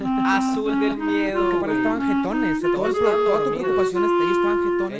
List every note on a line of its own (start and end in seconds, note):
0.00 0.63 C4
0.63 0.95 C#4
0.96 1.29 D#4
1.32 1.64 F4
1.64 1.94 D#4
1.94 2.27 C#4
2.28 2.60 D#4
2.60 2.76 F4
2.80 2.92 F#4
2.92 3.57 G#4
3.59 3.91 F#4
3.91 4.89 F4